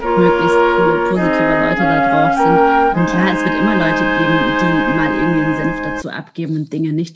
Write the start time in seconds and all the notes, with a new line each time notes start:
0.00 A#3 F4 A#4 C#5
1.15 C4 D#4 G#4 D#5
1.75 C#4 F5
2.35 A#3 A#4 G5
2.91 G#3 D#4 C5 G#5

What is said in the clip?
möglichst coole, positive Leute da drauf sind. Und klar, ja. es wird immer Leute geben, die mal irgendwie einen Senf dazu abgeben und Dinge nicht